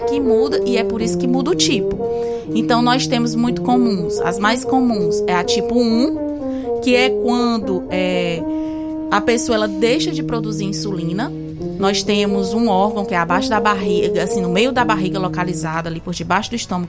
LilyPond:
\new Staff \with { instrumentName = "tuba" } { \time 4/4 \tempo 4 = 122 ais8 a8 g4 f4 dis8 g8 | ais4 dis2 f8 g8 | gis8 ais8 c'8 ais8 gis4 ais4 | dis'8 d'8 c'8 ais8 gis4 ais8 c'8 |
d'8 ais8 dis'2. | dis2.~ dis8 f8 | g8 gis8 ais2 c'8 ais8 | gis4 ais4 dis2 | }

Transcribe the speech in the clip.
que muda e é por isso que muda o tipo. Então, nós temos muito comuns. As mais comuns é a tipo 1, que é quando é, a pessoa ela deixa de produzir insulina. Nós temos um órgão que é abaixo da barriga, assim, no meio da barriga, localizado ali por debaixo do estômago,